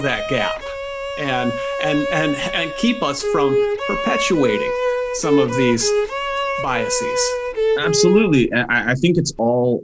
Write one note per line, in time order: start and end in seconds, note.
0.00 0.58 D#5
0.60 3.19 C#5
3.20 3.78 G#4
3.78 4.33 C#5
4.33 5.19 B4
5.22 5.48 A4
5.48 5.77 B4
5.80 6.09 G#4
6.09 6.66 C#5
6.67 7.54 B4
7.55 7.81 A4
7.81 8.39 G#4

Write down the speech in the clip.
that gap and and and and keep us from perpetuating some of these biases. Absolutely. I, I think it's all